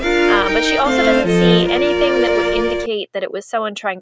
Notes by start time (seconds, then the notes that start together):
0.00 D4 F4 A#4 F5
0.44 D#4 G5
0.82 A3 C4 C5 F5
1.23 F3 F4 A4 D#5
1.64 A#3 A#4 D5